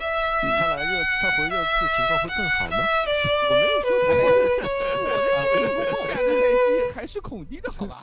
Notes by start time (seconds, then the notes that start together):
0.00 E5
0.76 F#5
1.50 E5
2.28 F#5
2.70 E5
3.06 D5
3.83 B4
4.63 C#5
6.15 B4